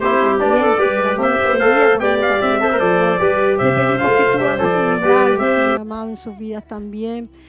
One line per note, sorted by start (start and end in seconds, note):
0.00 0.41 C4
0.00 0.39 E4
0.00 0.59 G4
0.00 0.39 C5
0.39 0.77 B3
0.39 0.78 D4
0.39 1.19 D5
0.59 0.79 A4
0.77 1.17 G3
0.77 1.58 G4
0.77 1.20 B4
1.17 1.37 C4
1.17 2.00 C5
1.17 1.58 E5
1.44 1.61 B3
1.58 1.99 A3
1.58 2.00 A4
1.58 1.98 F5
1.99 2.39 B3
1.99 2.59 G4
1.99 2.60 D5
1.99 2.19 G5
2.21 2.41 F5
2.41 2.80 C4
2.41 2.79 E5
2.59 2.69 A4
2.59 3.20 C5
2.72 2.80 A#4
2.79 3.20 F3
2.79 3.18 A4
2.79 3.57 D5
3.18 3.59 G3
3.18 3.98 G4
3.18 3.57 B4
3.57 3.99 C3
3.57 4.97 C5
3.57 3.97 E5
3.98 4.39 A3
3.98 4.39 F4
3.98 4.38 F5
4.38 4.59 G3
4.38 4.58 G4
4.38 4.58 E5
4.58 4.99 F3
4.58 4.98 A4
4.58 5.38 D5
5.00 5.39 G3
5.00 5.77 G4
5.00 5.39 B4
5.38 5.77 C4
5.38 5.77 C5
5.38 5.77 E5